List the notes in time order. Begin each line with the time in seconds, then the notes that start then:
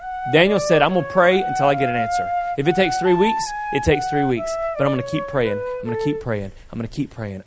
0.00 F#5
0.43 D5
0.88 C#5
1.30 F#5
1.71 F5
2.62 F#5
3.03 A5
3.45 G#5
3.89 F#5
4.36 E5
4.75 D5
4.94 C#5
5.42 B4
5.84 A4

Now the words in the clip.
Daniel said, I'm going to pray until I get an answer. If it takes three weeks, it takes three weeks. But I'm going to keep praying. I'm going to keep praying. I'm going to keep praying.